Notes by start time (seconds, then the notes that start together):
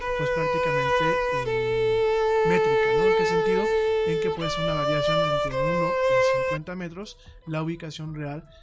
0.00 B4
1.45 A4
4.40 D5
5.51 C5